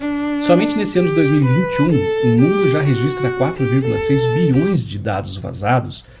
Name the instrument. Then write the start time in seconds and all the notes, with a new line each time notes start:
violin
0.00 D4
0.94 G4
1.42 B4
1.90 A4
2.38 G4
2.84 F#4
3.57 G4
3.81 A4
4.53 G4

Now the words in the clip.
Somente nesse ano de 2021, o mundo já registra 4,6 bilhões de dados vazados,